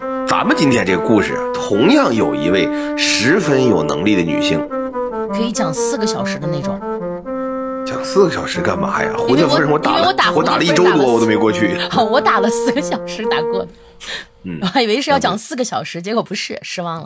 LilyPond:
\new Staff \with { instrumentName = "bassoon" } { \time 4/4 \tempo 4 = 141 c'4 b4 a4 b4 | cis'4 d'2. | d2 d'4 c'8 b8 | a8 g8 c'8 ais8 a8 g8 f8 g8 |
a8 f8 c'2. | f8 g8 a8 ais8 c'4 c4 | f4 a4 ais4 f4 | a4 ais4 f4 ais4 | }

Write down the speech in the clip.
咱们今天这个故事同样有一位十分有能力的女性，可以讲四个小时的那种。讲四个小时干嘛呀？蝴蝶夫人，我打了，我打了一周多，我都没过去。好 我打了四个小时打过的，嗯，我还以为是要讲四个小时，结果不是，失望了。